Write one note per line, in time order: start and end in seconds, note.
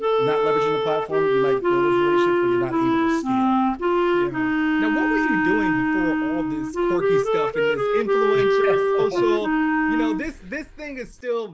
0.00 1.07 A4
1.10 1.61 G4
1.61 2.68 F4
2.68 3.22 E4
3.22 3.75 C4
3.79 4.30 F4
4.30 6.71 D#4
6.73 6.99 F4
6.99 7.24 G4
7.24 7.50 A4
7.53 7.76 A#4
7.76 8.03 G#4
8.05 9.12 G4
9.12 9.38 F4
9.40 10.21 D#4